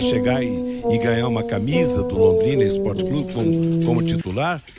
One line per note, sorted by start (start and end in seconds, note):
0.00 0.82 B3
0.82 1.67 A#3
1.72 2.14 B3
2.15 2.53 A3
2.53 2.95 G3
2.96 3.38 F#3
3.40 4.21 E3